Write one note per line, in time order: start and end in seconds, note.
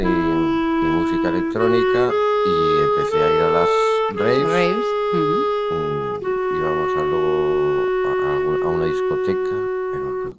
0.02 1.56 E4
1.56 2.07 F#4
2.08 3.09 G#4
3.09 4.13 A4
4.14 6.21 G#4
6.21 10.32 F#4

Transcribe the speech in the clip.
y, y música electrónica y empecé a ir a las raves. Raves. Mm, íbamos a luego a, una discoteca, que no me acuerdo